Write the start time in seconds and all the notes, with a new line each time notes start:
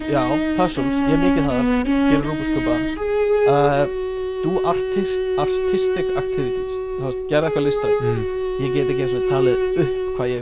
0.00 D#4
0.76 C#4
1.50 B3
1.85 C#4
2.22 D#4
2.96 G#4
3.72 F#4
7.42 G#4
8.15 F#4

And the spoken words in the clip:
já, puzzles ég er mikið þar, gerir rúbuskupa uh, do artist, artistic activities gerða eitthvað listræn mm. ég get ekki eins og talið upp hvað ég